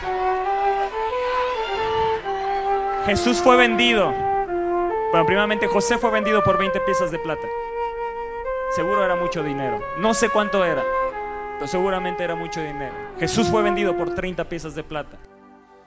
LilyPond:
\new Staff \with { instrumentName = "flute" } { \time 4/4 \tempo 4 = 135 fis'4 g'4 a'8 b'4 a'16 g'16 | a'4 g'2 f'4~ | f'4 g'4 f'4 a'4 | ais'4. c''8 d''4 c''4 |
ais'2. c''4~ | c''4 gis'4 cis''2 | c''4 gis'2.~ | gis'4. fis'8 f'2 | }